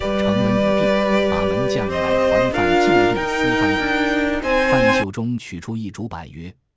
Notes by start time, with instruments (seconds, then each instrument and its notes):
0.00 cello G3, viola G4, violin B4 D5
1.88 cello C4, violin C5 D#5
2.51 cello D4, viola F4, violin A#4 F5
3.15 viola D#4, cello D#4, violin G5
3.78 cello D4
4.42 cello C4, violin C5 G#5